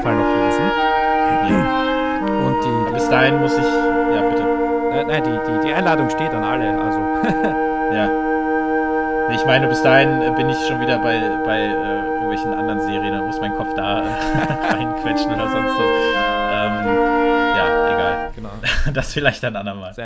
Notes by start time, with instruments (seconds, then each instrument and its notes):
0.00 bassoon D4, clarinet F4, oboe A#4, flute G#5
0.75 bassoon D#4, clarinet D#4, flute G5
1.48 bassoon C4, oboe C5, flute G#5
1.65 flute G5
1.85 flute G#5
2.19 bassoon G3, oboe A#4, flute A#5
2.55 bassoon G#3
2.92 bassoon A#3, clarinet D4, flute F5
5.15 bassoon D#4, clarinet D#4, flute G5
7.35 bassoon D#3
13.95 bassoon D#4
15.01 bassoon D4
15.37 bassoon C4, oboe C5
15.77 bassoon A#3
16.12 bassoon G#3, flute F5
16.82 bassoon A#3, clarinet D4, oboe A#4
17.56 bassoon D#3, clarinet A#3, flute G5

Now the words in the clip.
Fall noch lesen. Ja. Und die, die bis dahin muss ich, ja, bitte. Nein, nein die, die, die Einladung steht an alle, also. ja. Nee, ich meine, bis dahin äh, bin ich schon wieder bei, bei äh, irgendwelchen anderen Serien und muss mein Kopf da äh, reinquetschen oder sonst was. Ähm, ja, egal. Genau. Das vielleicht ein andermal.